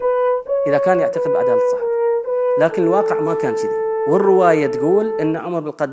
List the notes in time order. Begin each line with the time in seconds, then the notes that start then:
0.00 B4
0.46 C#5
1.13 B4
1.79 A#4
2.24 B4
2.69 A4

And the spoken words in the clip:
إذا كان يعتقد بعدالة الصحابة. لكن الواقع ما كان كذي. والرواية تقول أن عمر